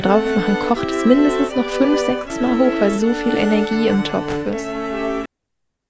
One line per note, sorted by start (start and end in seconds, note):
0.00 0.40 A3
0.00 0.37 C4
0.00 0.74 A4
0.00 0.74 F#5
0.37 0.76 B3
0.37 0.75 D4
0.74 1.51 C4
0.74 1.14 E4
0.74 1.12 G4
0.74 1.49 E5
1.14 1.49 F#4
1.14 1.52 A4
1.49 2.23 B3
1.49 2.24 G4
1.49 2.27 B4
1.49 2.24 D5
2.23 2.98 C#4
2.23 2.98 E4
2.23 4.89 A4
2.23 3.01 E5
2.98 4.48 D4
2.98 3.73 D4
2.98 4.51 F#5
3.73 4.48 D3
4.49 5.24 A3
4.49 5.26 C#4
4.49 5.26 E5
4.89 5.26 G4